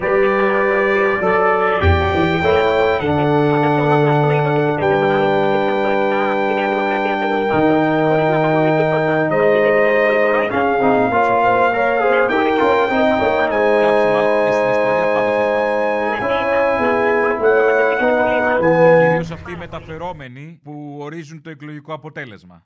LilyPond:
<<
  \new Staff \with { instrumentName = "trumpet" } { \time 4/4 \tempo 4 = 100 d''2. g''4~ | g''4 fis''2. | g''1~ | g''2.~ g''8 dis''8~ |
dis''4. f''2~ f''8~ | f''8 g''2 gis''4.~ | gis''1~ | gis''4 fis''2 gis''4 | }
  \new Staff \with { instrumentName = "horn" } { \time 4/4 b'2 d''2 | cis''4 a'2. | b'1 | ais'2.~ ais'8 c''8~ |
c''4. gis'4 cis''8 c''8 cis''8 | c''8 ais'4 dis''8 cis''8 c''4.~ | c''2. cis''4 | gis'4 cis''4 b'2 | }
  \new Staff \with { instrumentName = "trombone" } { \time 4/4 g'2 a'4 g'4 | e'4 d'2.~ | d'1~ | d'8 dis'2.~ dis'8~ |
dis'4. cis'8 dis'8 f'4 ais'8 | gis'8 g'8 f'8 dis'2~ dis'8~ | dis'2. e'4~ | e'2 dis'4 b4 | }
  \new Staff \with { instrumentName = "tuba" } { \time 4/4 g2 fis4 e,8 e8 | a4 d2. | g1~ | g8 dis2. gis8~ |
gis4. cis'8 c'8 ais4.~ | ais8 dis'8 cis'8 c'8 ais8 gis4.~ | gis2. cis'4 | b4 a4 b4 e4 | }
>>